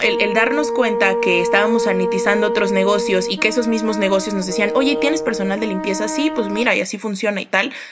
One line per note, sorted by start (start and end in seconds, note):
0.00 3.33 A#3
3.35 4.45 D#4
4.45 5.55 D#3
5.55 6.66 D#4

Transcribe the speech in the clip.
El, el, darnos cuenta que estábamos sanitizando otros negocios y que esos mismos negocios nos decían, oye, ¿tienes personal de limpieza? Sí, pues mira, y así funciona y tal.